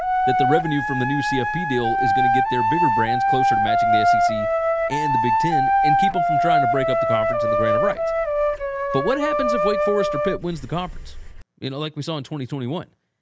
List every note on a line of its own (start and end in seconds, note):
0.00 0.61 F#5
0.62 1.83 G#5
1.83 2.44 G5
2.44 3.05 A5
3.06 3.67 G5
3.67 4.28 F5
4.28 4.89 E5
4.90 5.50 A5
5.50 6.11 G5
6.13 6.74 F5
6.74 7.32 E5
7.32 7.93 D5
7.96 8.25 E5
8.25 8.55 D5
8.58 9.18 C#5
9.18 10.41 D5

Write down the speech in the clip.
that the revenue from the new CFP deal is going to get their bigger brands closer to matching the SEC and the Big Ten and keep them from trying to break up the conference and the grant of rights. But what happens if Wake Forest or Pitt wins the conference? You know, like we saw in 2021.